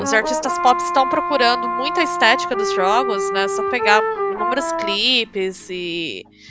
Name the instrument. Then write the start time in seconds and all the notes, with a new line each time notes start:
trombone
0.00 C#4
0.23 D#4
0.46 F4
2.53 G4
3.77 A4
4.16 G4
4.38 F4
4.57 E4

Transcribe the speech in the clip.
Os artistas pop estão procurando muita estética dos jogos, né? Só pegar inúmeros clipes e